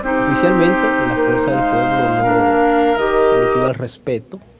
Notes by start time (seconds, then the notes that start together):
0.00 C4 D#4 G4 C5
1.15 A#3
1.50 G#3 C5 F5
2.23 A#3 D4 A#4
2.96 D#3 G4 D#5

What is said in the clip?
oficialmente la Fuerza del Pueblo no ha emitido al respeto